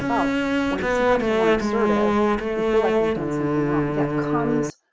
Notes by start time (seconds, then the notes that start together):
0.00 C#4
0.81 B3
1.20 A3
1.60 G#3
2.39 A3
3.16 D3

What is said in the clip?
felt when sometimes when we're assertive we feel like we've done something wrong that comes